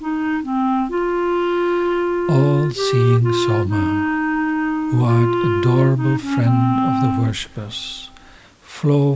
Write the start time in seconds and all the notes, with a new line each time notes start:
0.00 D#4
0.42 C4
0.89 F4
2.74 G4
3.21 F4
3.67 D#4
5.04 F4
5.95 D#4
6.21 C#4
6.41 C4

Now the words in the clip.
All-seeing Soma, who art adorable friend of the worshippers, flow